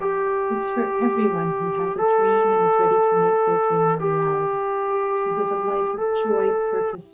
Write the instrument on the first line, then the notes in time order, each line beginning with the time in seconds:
trombone
0.00 G4
1.97 A4
4.00 G4
5.97 A4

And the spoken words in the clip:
It's for everyone who has a dream and is ready to make their dream a reality, to live a life of joy, purpose,